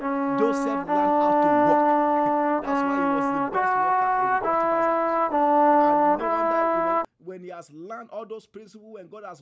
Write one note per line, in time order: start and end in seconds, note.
0.00 0.86 C#4
0.86 2.63 D4
2.63 3.51 C#4
3.53 4.42 F#4
4.43 5.30 E4
5.30 6.18 D4
6.19 7.05 E4